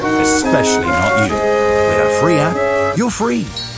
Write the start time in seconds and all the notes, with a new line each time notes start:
0.00 D#4 F#4 A#4 F#5
0.42 C4 D#4 G#4 G#5
0.65 F#5
0.83 C#4 F4 C#5 F5
1.09 F#4
1.28 G#3 G#4 C5 D#5
2.51 C#4 C#5 E5